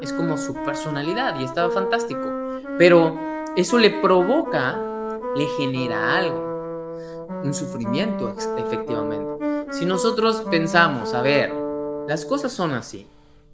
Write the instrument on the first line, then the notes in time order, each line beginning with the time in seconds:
bassoon
0.00 C#4
0.53 D#4
1.03 E4
1.59 A#3
2.09 C4
2.62 C#4
3.13 D#4
3.67 E4
3.90 D#4
4.17 C#4
4.43 B3
4.69 A3
5.19 B3
5.73 E3
7.27 F#3
7.83 G3
8.35 A3
8.85 D3
9.38 D4
9.66 C#4
9.90 B3
10.18 A3
10.43 G3
10.98 A3
11.45 D3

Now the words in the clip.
Es como su personalidad y estaba fantástico. Pero eso le provoca, le genera algo. Un sufrimiento, efectivamente. Si nosotros pensamos, a ver, las cosas son así.